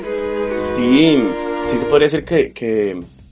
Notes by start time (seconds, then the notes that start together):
0.00 G#3 D#4 G#4 B4
0.50 F#4
1.01 A#3 D4 F4 A#4